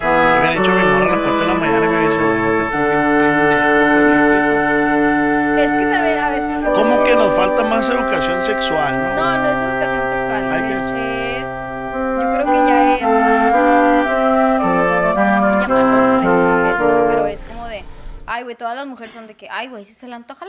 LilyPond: <<
  \new Staff \with { instrumentName = "flute" } { \time 4/4 \tempo 4 = 111 e''4 d''2 cis''4~ | cis''4 fis''2.~ | fis''1~ | fis''16 d''2 e''4.~ e''16~ |
e''1~ | e''2~ e''8 f''8 g''4 | f''2 e''4 d''4~ | d''4 c''4 a'4 ais'4 | }
  \new Staff \with { instrumentName = "oboe" } { \time 4/4 gis'4 a'4 b'4 a'4~ | a'1~ | a'1~ | a'16 g'2.~ g'8.~ |
g'1~ | g'1 | a'4 g'2 a'4 | g'8 f'8 e'4 f'2 | }
  \new Staff \with { instrumentName = "clarinet" } { \time 4/4 b4 fis'4 e'2~ | e'4 d'2.~ | d'1~ | d'2~ d'16 c'4.~ c'16~ |
c'1~ | c'2. d'4 | c'4 d'4 c'4. ais16 a16 | ais4 c'2 ais4 | }
  \new Staff \with { instrumentName = "bassoon" } { \time 4/4 e4 fis4 gis4 a4 | a,4 d2.~ | d1~ | d16 b2 c'4.~ c'16~ |
c'16 c2.~ c8.~ | c2 c'4 b4 | a4 b4 c'4 f4 | g4 c4 f4 d4 | }
>>